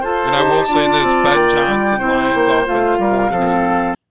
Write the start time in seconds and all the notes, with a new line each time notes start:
0.00 F4 A4 C5 A5
0.35 D#4 G4
0.67 D4 F4 D5
1.02 C4
1.32 A#3 G5
1.66 G3
1.98 C4 E4 C5
2.34 A#3
2.64 A3 F4 F5
2.98 G3 A#4
3.30 F3 C4 A4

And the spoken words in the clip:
And I will say this: Ben Johnson, Lions offensive coordinator,